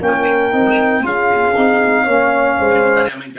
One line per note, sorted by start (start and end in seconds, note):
0.00 0.52 A#3
0.00 0.52 C#4
0.00 1.03 A#4
0.00 1.05 G5
0.52 1.04 C4
0.52 1.02 D#4
1.02 1.56 C#4
1.02 1.54 F4
1.02 2.03 G#4
1.02 3.09 F5
1.55 2.07 C4
1.55 2.07 D#4
2.03 2.58 A#3
2.03 3.09 C#4
2.03 2.54 C#5
2.58 3.09 G#3
2.58 3.09 C5